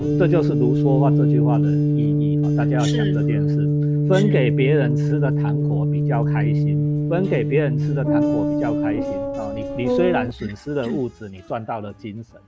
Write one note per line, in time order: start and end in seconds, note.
0.00 8.04 D3
8.04 8.93 D4
8.96 9.83 C#4
9.83 10.28 B3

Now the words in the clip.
这就是卢梭话这句话的意义哈，大家要想这件事。分给别人吃的糖果比较开心，分给别人吃的糖果比较开心啊！你你虽然损失了物质，你赚到了精神。